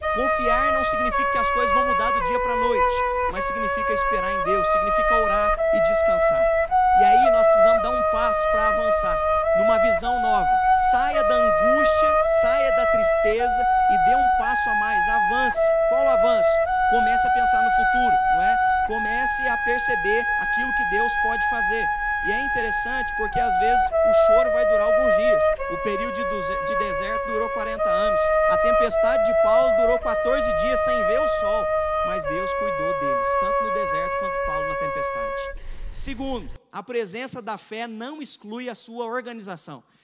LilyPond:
\new Staff \with { instrumentName = "flute" } { \time 4/4 \tempo 4 = 54 dis''4 cis''4 b'4 cis''4 | dis''4 e''4 fis''8 e''8 dis''4~ | dis''8 e''8 fis''4 dis''4 e''4 | fis''4 gis''4 e''4 fis''4~ |
fis''4 gis''2.~ | gis''4 fis''8 e''8 dis''4 cis''4~ | cis''4 dis''4 e''4 dis''4~ | dis''4 cis''2. | }